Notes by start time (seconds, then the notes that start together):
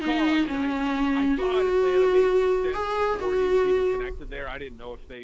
0.00 D#4
0.47 C#4
1.37 F#4
2.73 G#4
3.20 F#4